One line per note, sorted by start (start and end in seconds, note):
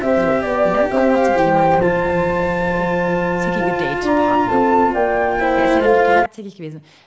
0.00 0.44 C4
0.00 1.80 G4
0.00 0.45 C5
0.00 0.42 E5
0.42 0.89 B3
0.42 0.86 D5
0.42 0.91 D5
0.90 1.35 C4
0.90 4.03 C5
0.90 1.12 E5
1.14 1.36 F5
1.35 1.79 E3
1.35 1.81 G5
1.80 3.59 F3
1.80 5.39 F4
1.80 4.05 A5
3.60 4.02 F4
4.02 4.47 D4
4.02 4.48 D5
4.02 4.47 A#5
4.47 4.94 C4
4.47 4.93 A4
4.47 4.92 A5
4.93 5.82 A#3
4.93 5.37 D5
4.93 5.83 G5
5.39 5.80 E4
5.39 6.26 C5
5.80 6.26 A3
5.80 6.25 F4
5.80 6.26 F5